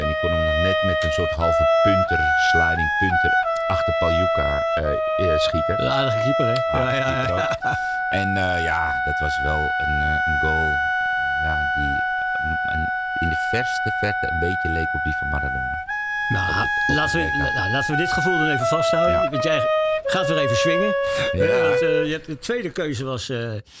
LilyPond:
\new Staff \with { instrumentName = "clarinet" } { \time 4/4 \tempo 4 = 87 dis''2 e''4 fis''4 | gis''8 fis''8 e''2 dis''4 | e''2. fis''4~ | fis''1~ |
fis''1~ | fis''2. gis''4~ | gis''2 fis''4 e''4 | dis''4 cis''2 b'4 | }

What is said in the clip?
En ik kon hem nog net met een soort halve punter, sliding punter, achter Paljuka eh, eh, schieten. Een aardige keeper, hè? Ja, ja, keeper ja. En eh, ja, dat was wel een, een goal ja, die een- in de verste verte een beetje leek op die van Maradona. Nou, Op het- op het laten, we, nou, laten we dit gevoel dan even vasthouden. Ja. Want jij gaat weer even swingen. Ja. Hè, want, eh, je hebt, de tweede keuze was eh